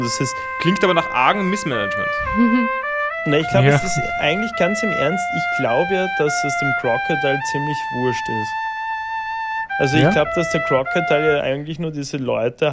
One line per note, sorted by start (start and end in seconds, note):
0.00 1.71 C5
1.71 2.25 D5
2.25 2.82 C5
2.82 3.10 D5
3.10 3.38 E5
3.42 4.52 F5
4.52 5.09 E5
5.09 5.66 F5
5.67 6.24 G5
6.25 6.83 F5
6.83 7.40 G5
7.40 9.68 A5
9.69 10.24 G5
10.24 10.81 E5
10.84 11.41 F5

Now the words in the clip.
es ist, Klingt aber nach argem Missmanagement. na, ich glaube, Ja. es ist eigentlich ganz im Ernst, ich glaube ja, dass es dem Crocodile ziemlich wurscht ist. Also ich Ja? glaube, dass der Crocodile ja eigentlich nur diese Leute